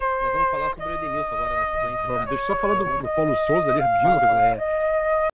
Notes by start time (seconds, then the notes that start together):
0.00 C5
0.78 D#5
2.26 C#5
3.03 D#5
3.78 F5
4.57 D#5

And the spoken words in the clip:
Nós vamos falar sobre o Edenilson agora na sequência. Vamos, tá? Deixa eu só falar do, Paulo Souza ali rapidinho, fala, fala. É...